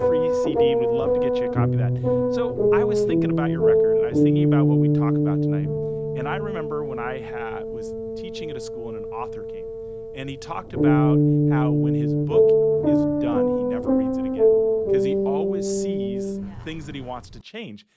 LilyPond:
\new Staff \with { instrumentName = "tuba" } { \time 4/4 \tempo 4 = 117 b4 ais4 b4 b,4 | b4 gis4 e4 a4 | d2. a4~ | a1~ |
a1~ | a4 d2. | a4 d'4 b4 c'4 | a4 g2. | }